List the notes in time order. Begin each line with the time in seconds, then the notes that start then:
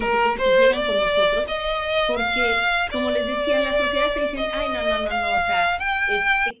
0.00 A#4
0.38 C5
0.73 D5
1.47 D#5
2.16 F5
2.90 D5
4.36 D#5
5.10 F5
5.79 G5